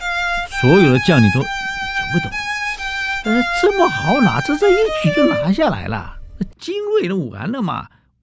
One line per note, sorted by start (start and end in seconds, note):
0.00 0.46 F5
0.51 0.93 G5
0.93 1.39 G#5
1.40 2.31 G5
2.31 2.77 G#5
2.78 3.23 G5
3.24 3.68 F5
3.68 4.60 G5
4.61 4.84 F5
4.85 5.04 D#5
5.04 5.50 D5